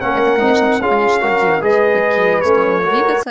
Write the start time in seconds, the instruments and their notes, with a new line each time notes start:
0.00 tuba A#3, trombone C#4, horn A#4, trumpet F#5
0.39 tuba C4, trombone D#4
0.80 tuba C#4, trombone F4, horn G#4, trumpet F5
1.20 trombone F#4, horn A#4
1.61 tuba G#3, trombone G#4, horn B4, trumpet D#5
2.40 tuba A3, trombone C#4, trumpet C#5
2.83 trombone F#4, horn A#4